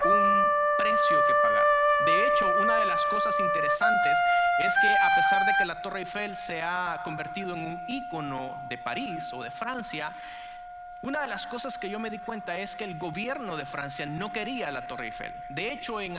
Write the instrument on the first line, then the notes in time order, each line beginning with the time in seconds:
trumpet
0.00 D5
3.80 F5
4.74 G5
5.69 F5